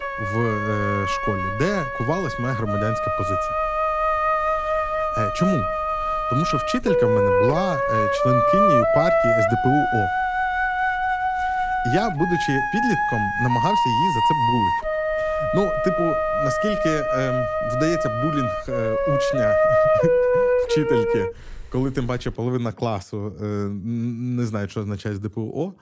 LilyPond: \new Staff \with { instrumentName = "flute" } { \time 4/4 \tempo 4 = 90 cis''1 | dis''1~ | dis''2~ dis''16 b'4 cis''8.~ | cis''16 d''4 e''4 fis''4.~ fis''16~ |
fis''2~ fis''16 gis''4.~ gis''16~ | gis''16 ais''2 dis''4.~ dis''16~ | dis''1 | cis''4 dis''4 b'4 ais'4 | }